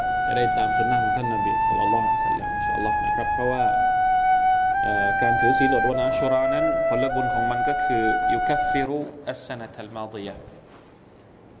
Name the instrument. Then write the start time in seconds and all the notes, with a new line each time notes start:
flute
0.00 F#5
1.21 A5
2.40 G#5
3.57 F#5
4.73 G5
5.91 E5
7.09 F#5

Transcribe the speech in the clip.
จะได้ตามสุนนะของท่านนาบีสุลต่านสัลลัมอิชอัลลอฮ์นะครับ เพราะว่าการถือศีลอดวันอาชุรานั้น ผลบุญของมันก็คือยุคัฟฟิรุอัสนัตัลมาดียะ